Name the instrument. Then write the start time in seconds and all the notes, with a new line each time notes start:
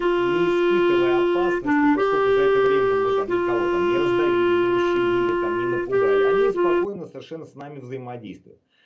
clarinet
0.00 F4
1.63 D4
1.96 G4
3.27 F4
5.89 G4
6.53 F4